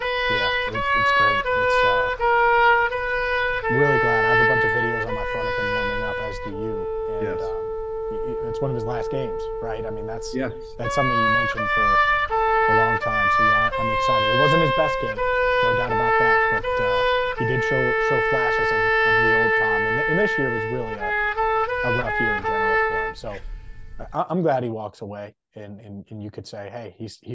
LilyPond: \new Staff \with { instrumentName = "oboe" } { \time 4/4 \tempo 4 = 83 b'4 cis''4 b'4 ais'4 | b'4 a'2 b'4~ | b'4 a'2.~ | a'2. cis''4 |
d''4 a'4 d''4 c''4~ | c''4 b'4 a'4 b'4 | a'1~ | a'4 gis'8 a'8 b'8 gis'8 a'4 | }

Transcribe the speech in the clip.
Yeah, it's it's great. It's uh really glad. I have a bunch of videos on my phone of him warming up, as do you. And yes. um, it's one of his last games, right? I mean, that's yeah. that's something you mentioned for a long time. So yeah, I'm excited. It wasn't his best game, no doubt about that, but uh, he did show show flashes of of the old Tom. And, th- and this year was really a a rough year in general for him. So I- am glad he walks away, and and and you could say, hey, he's he